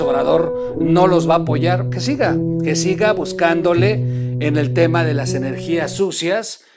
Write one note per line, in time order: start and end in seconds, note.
0.00 0.74 B3
0.76 1.46 E3
1.46 2.21 B2
2.25 2.99 E3
2.99 3.74 F#3
3.76 5.25 B2
5.25 5.99 F#3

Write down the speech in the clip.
Obrador no los va a apoyar. Que siga, que siga buscándole en el tema de las energías sucias